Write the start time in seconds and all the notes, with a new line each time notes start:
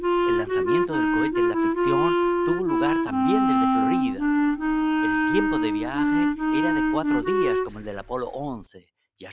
0.00 F4
0.46 F#4
0.64 F4
0.87 D#4
1.31 F4
1.52 E4
1.74 F4
2.64 E4
3.07 C4
4.16 D4
4.57 D#4
5.93 D4
6.35 D#4
7.00 D4
7.22 F#4